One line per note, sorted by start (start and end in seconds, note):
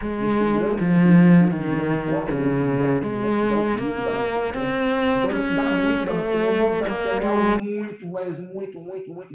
0.01 0.77 G#3
0.80 1.50 F3
1.50 2.26 D#3
2.30 3.02 C#3
3.02 3.78 G#3
3.78 4.54 A#3
4.54 5.30 C4
5.31 6.07 C#4
6.07 6.83 A3
6.87 7.21 A#3
7.21 7.59 G#3